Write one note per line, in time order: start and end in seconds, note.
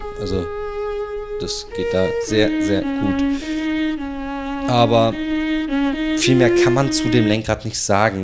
0.00 1.67 G#4
1.71 2.27 A#4
2.28 2.82 D#4
2.82 3.38 C#4
3.41 3.97 D#4
3.97 5.10 C#4
5.12 5.68 D#4
5.68 5.93 C#4
5.93 6.21 D#4
6.23 6.79 F4
6.80 7.36 D#4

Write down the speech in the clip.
Also das geht da sehr, sehr gut. Aber viel mehr kann man zu dem Lenkrad nicht sagen.